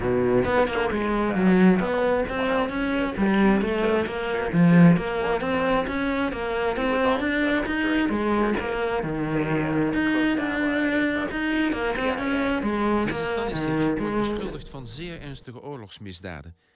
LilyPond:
\new Staff \with { instrumentName = "cello" } { \time 4/4 \tempo 4 = 133 b,4 b8 ais8 gis4 fis4 | b4 c'4 cis'4 g4 | a4 ais4 f4 ais4 | c'4 cis'4 ais4 c'4 |
d'4 dis'4 gis4 ais4 | dis2 dis'4 d'4~ | d'4 dis'4 ais8 c'8 cis'4 | gis4 ais4 dis4 gis4 | }